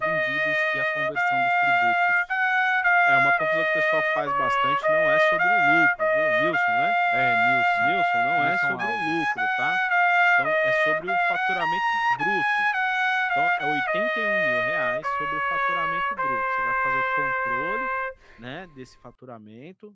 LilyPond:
\new Staff \with { instrumentName = "trumpet" } { \time 4/4 \tempo 4 = 106 dis''2 f''2 | fis''4 f''4 dis''4. cis''8~ | cis''8 dis''4 f''4 dis''4 f''8~ | f''2.~ f''8 gis''8~ |
gis''8 fis''4 f''4 dis''4 f''8 | fis''8 ais''4 gis''4 fis''4 f''8 | fis''8 dis''2 cis''4.~ | cis''8 c''2.~ c''8 | }